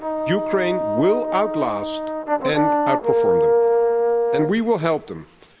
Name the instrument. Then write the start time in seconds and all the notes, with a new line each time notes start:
trombone
0.00 D#4
2.26 D4
2.39 C4
2.53 D4
3.02 A#3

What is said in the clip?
Ukraine will outlast and outperform them. And we will help them